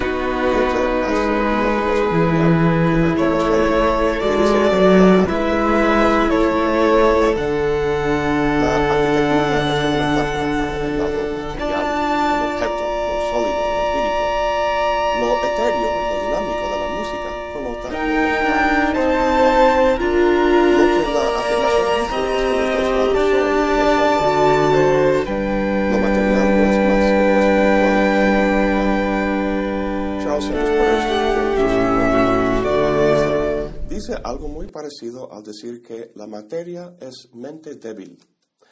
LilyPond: <<
  \new Staff \with { instrumentName = "violin" } { \time 4/4 \tempo 4 = 57 b'2. cis''4 | d''4 e''4 cis''4 fis''4~ | fis''2. a''4 | ais''1~ |
ais''4 g''4 a''4 ais''4~ | ais''2 a''2 | g''1~ | g''4 fis''4 e''4 d''4 | }
  \new Staff \with { instrumentName = "violin" } { \time 4/4 fis'4 gis'2 a'4~ | a'4 b'4 a'2~ | a'2. d''4~ | d''1~ |
d''4 ais'4 c''4 ais'4 | d''4 dis''4 d''4. c''8 | b'1~ | b'4 a'8 g'4 fis'4. | }
  \new Staff \with { instrumentName = "viola" } { \time 4/4 dis'2 e'2 | fis'4 e'2 d'4~ | d'2. f'4~ | f'1~ |
f'4 dis'2 f'4 | ais'4 g'2 fis'4 | d'1~ | d'2 cis'4 a4 | }
  \new Staff \with { instrumentName = "cello" } { \time 4/4 b4 gis4 e4 a4 | gis8 fis8 gis4 a4 d4~ | d2. d'4 | ais1~ |
ais4 dis'8 d'8 c'4 d'4 | ais4 c'4 d'4 d4 | g1~ | g4 a4 a,4 d4 | }
>>